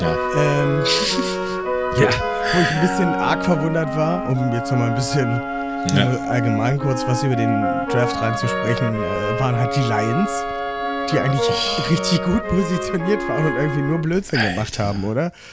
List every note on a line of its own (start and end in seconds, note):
0.00 0.51 B3
0.00 0.55 F#4
0.00 1.08 B4
0.00 0.54 D#5
0.51 1.05 E3
0.51 1.06 G#4
0.51 1.63 C#5
1.06 1.63 F#3
1.06 2.15 F#4
1.06 1.62 A#4
1.63 2.17 B3
1.63 2.73 B4
1.63 2.17 D#5
2.17 2.72 G#3
2.17 2.71 G#4
2.17 2.71 F5
2.71 3.80 F#3
2.71 3.78 C#4
2.71 3.80 A#4
2.71 3.25 F#5
3.28 4.33 D#5
3.78 4.33 G#3
3.78 4.32 C4
3.78 7.85 G#4
4.33 6.22 C#3
4.33 6.75 C#4
4.33 6.77 F5
6.25 6.76 C#4
6.75 7.30 C4
6.75 7.28 D#4
6.75 7.31 G#5
7.28 8.36 C#4
7.28 7.58 C#4
7.28 7.85 F5
7.60 7.85 C4
7.85 8.12 A#3
7.85 8.92 C#5
7.85 8.14 F#5
8.12 8.39 G#3
8.12 8.40 F5
8.40 8.93 F#3
8.40 8.92 A#4
8.40 9.48 D#5
8.92 9.47 G#3
8.92 11.35 G#4
8.92 9.46 C5
9.47 10.81 C#3
9.47 12.43 C#5
9.47 11.91 F5
10.81 11.08 C#4
11.08 11.35 C4
11.35 11.62 A#3
11.35 12.43 A#4
11.65 11.92 G#3
11.91 12.42 F#3
11.91 12.98 D#5
12.42 12.96 G#3
12.42 12.70 G#4
12.42 12.97 C5
12.70 12.97 F#4
12.97 14.05 C#3
12.97 14.08 F4
12.97 14.06 G#4
12.97 14.06 C#5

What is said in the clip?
Ja. Ähm, ja, wo ich ein bisschen arg verwundert war, um jetzt nochmal ein bisschen Ja. allgemein kurz was über den Draft reinzusprechen, äh, waren halt die Lions, die eigentlich Oh. richtig gut positioniert waren und irgendwie nur Blödsinn gemacht haben, oder?